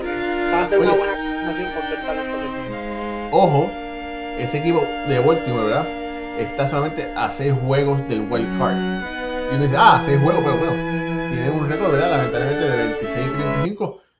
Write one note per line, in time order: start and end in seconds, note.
0.00 0.67 D4
0.00 0.68 F4
0.00 2.00 A#4
0.00 0.70 F5
0.67 1.67 D#4
0.67 3.36 D#4
0.67 2.70 G5
1.69 2.01 D4
2.01 2.66 C4
2.01 3.35 C5
2.66 3.31 G#3
2.66 8.37 F5
3.31 8.31 A#3
3.31 7.70 D4
3.31 9.01 A#4
7.70 9.03 C#4
8.33 9.00 F#3
8.33 9.69 F#5
9.00 9.67 B3
9.00 9.69 D#4
9.00 11.68 B4
9.69 11.71 E3
9.69 12.36 E4
9.69 11.67 G#5
11.67 12.33 C#4
11.67 13.34 A4
11.67 12.32 E5
12.32 13.00 D4
12.32 13.03 D4
12.32 12.98 F#5
13.03 13.34 A3
13.03 13.65 C#4
13.03 13.65 E5
13.34 13.65 G#3
13.34 13.65 B4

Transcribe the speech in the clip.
que va a ser una buena combinación con todo el talento que tienen. Ojo, ese equipo de Baltimore, ¿verdad? Está solamente a seis juegos del wild card. Y uno dice, ah, seis juegos, pero bueno, tienen un récord, ¿verdad? Lamentablemente de 26 y 35,